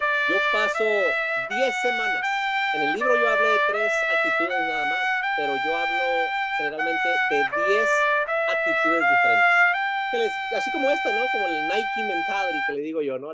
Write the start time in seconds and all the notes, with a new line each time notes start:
0.00 D5
0.74 E5
1.50 F#5
2.22 G5
3.00 D5
3.73 E5
4.49 F#5
5.22 G5
6.77 F#5
7.30 G5
7.51 D5
8.27 E5
9.00 F5
9.73 G5